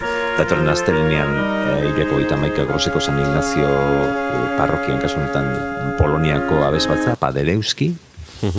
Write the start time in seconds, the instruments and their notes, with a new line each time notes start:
0.00 bassoon A#3, cello F4, trumpet A#4, clarinet C#5
0.46 bassoon F3, clarinet C5
0.68 trumpet A4
0.87 bassoon A#3, trumpet A#4, clarinet C#5
1.12 bassoon G#3
1.32 bassoon G3, cello D#4, clarinet D#5
1.79 bassoon G#3, trumpet G#4, clarinet C5
2.20 bassoon G#2
2.67 bassoon C#3, cello C#4, clarinet F5
6.25 bassoon C#4, cello F4
6.71 bassoon C4, cello D#4, clarinet G#5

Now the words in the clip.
datorren astelenean e, hilako gita maika groseko San Ignacio eh, parrokian kasu honetan Poloniako abesbatza, Padereuski,